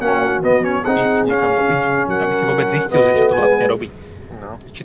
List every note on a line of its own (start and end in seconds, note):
0.00 0.42 A#3
0.00 0.43 C#4
0.00 0.83 F#4
0.00 0.42 F#5
0.42 0.84 B3
0.42 0.62 B3
0.42 0.64 D#5
0.62 0.83 C#4
0.62 0.84 C#5
0.83 1.27 C4
0.83 1.28 D#4
0.83 2.08 G#4
0.83 1.25 F#5
1.27 1.67 C#4
1.27 2.89 C#4
1.27 2.09 F5
1.67 2.07 C#3
2.07 2.90 F#3
2.07 2.91 A#4
2.07 2.91 F#5
2.89 3.72 B3
2.89 3.13 B3
2.89 3.33 F#4
2.89 3.31 D#5
3.13 3.34 A3
3.31 3.78 G#3
3.31 3.75 B4
3.31 3.73 G#5